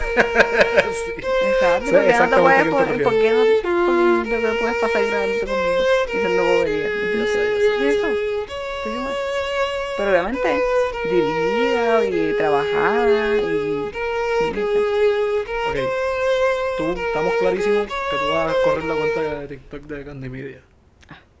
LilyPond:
\new Staff \with { instrumentName = "violin" } { \time 4/4 \tempo 4 = 99 ais'2 c''4 ais'4~ | ais'4 a'4 f'4 ais'4~ | ais'4 c''4 ais'4 gis'4~ | gis'2 cis''2~ |
cis''4 b'4 ais'2 | gis'2. ais'4 | gis'4. ais'8 c''2 | ais'4 gis'8 cis''4 c''8 ais'4 | }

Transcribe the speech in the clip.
sí. Exacto. ¿Por qué no te puedes, quién te por, refieres. ¿por qué no fucking te puedes pasar grabándote conmigo? Diciendo sé, yo sé, yo sé. eso. Pretty much. Pero obviamente dirigida y trabajada y bien hecha. Ok. Tú, estamos clarísimos que tú vas a correr la cuenta de TikTok de Candy Media.